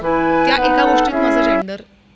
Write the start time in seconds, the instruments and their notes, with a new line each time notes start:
0.00 bassoon E3, clarinet E4, oboe B4, flute G#5
0.53 bassoon B3, clarinet D#4, flute F#5
0.84 oboe A4
1.07 bassoon C#4, clarinet E4, oboe G#4, flute E5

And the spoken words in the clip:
त्या एका गोष्टीत माझं जेंडर